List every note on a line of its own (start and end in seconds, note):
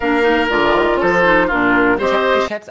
0.00 0.51 A#3
0.00 0.22 D4
0.00 0.99 A#4
0.00 0.48 F5
0.22 0.47 D#4
0.49 0.73 D3
0.49 1.24 F4
0.49 0.99 D5
0.73 0.98 D#3
0.99 1.51 F3
0.99 1.46 A4
0.99 1.50 C5
1.24 1.49 D#4
1.46 1.99 A#2
1.46 1.99 D4
1.46 1.96 F4
1.46 2.00 A#4
1.98 2.48 C4
1.98 2.48 G4
1.98 2.48 C5
1.98 2.48 D#5